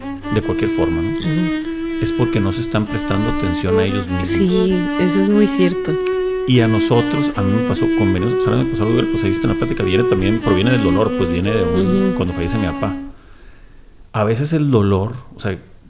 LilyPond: \new Staff \with { instrumentName = "viola" } { \time 4/4 \tempo 4 = 147 cis'8 d'8 e'2 dis'4 | e'2. d'4~ | d'4 a8 b8 cis'8 e'8 a8 d'8~ | d'4 cis'4 fis'2 |
e'4 d'4 b4 e'4 | fis'4 e'2. | fis'4 e'8 d'8 cis'4 b4 | ais4 b4 cis'2 | }